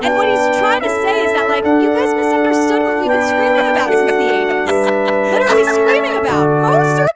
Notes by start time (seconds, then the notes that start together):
0.00 B3 D4 B4 G5
0.80 C#4 E4 A4 E5
1.62 D4 F#5
3.04 B3 B4 G5
3.86 A3 F#4 F#5
4.65 G3 B4 E5
5.47 A3 C#4 A4
6.28 D3 F#4 D5